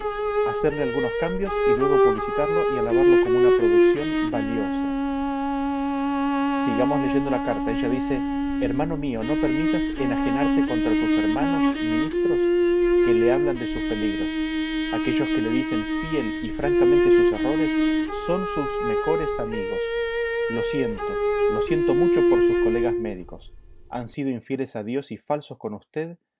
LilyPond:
\new Staff \with { instrumentName = "viola" } { \time 4/4 \tempo 4 = 83 gis'4 ais'4 gis'8 g'8 gis'4 | f'8 fis'8 f'8 dis'8 cis'2~ | cis'1~ | cis'8. dis'4 cis'4 dis'4 cis'16~ |
cis'16 dis'8 f'2 dis'4~ dis'16~ | dis'2. f'4 | dis'4 gis'2 ais'4~ | ais'4 gis'4 f'2 | }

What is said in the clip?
hacerle algunos cambios y luego publicitarlo y alabarlo como una producción valiosa. Sigamos leyendo la carta. Ella dice, Hermano mío, no permitas enajenarte contra tus hermanos ministros que le hablan de sus peligros. Aquellos que le dicen fiel y francamente sus errores son sus mejores amigos. Lo siento, lo siento mucho por sus colegas médicos. Han sido infieles a Dios y falsos con usted